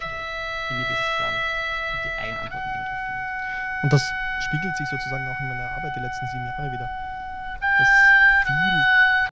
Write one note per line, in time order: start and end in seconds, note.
0.00 2.50 E5
2.50 7.57 F#5
7.61 8.45 G5
8.45 9.29 F#5